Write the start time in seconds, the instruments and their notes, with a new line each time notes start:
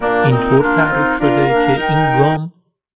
0.00 bassoon A#2, clarinet A#3, oboe D4, flute A#4
0.29 clarinet C4, oboe D#4
0.57 bassoon A#3, clarinet D4, oboe F4
0.89 bassoon C4, clarinet D#4
1.18 bassoon D4, clarinet F4, oboe A#4, flute F5
1.48 bassoon A#3, clarinet D4
1.75 bassoon D#4, clarinet D#4, flute G5